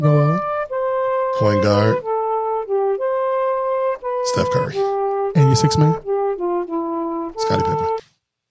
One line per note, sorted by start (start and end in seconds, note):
0.00 0.67 D5
0.69 1.68 C5
1.68 2.01 B4
2.01 2.65 A4
2.65 2.98 G4
2.98 3.98 C5
4.02 4.68 B4
4.70 5.32 G4
5.32 5.99 A4
6.02 6.35 G4
6.35 6.65 F4
6.65 7.31 E4
7.34 8.00 A4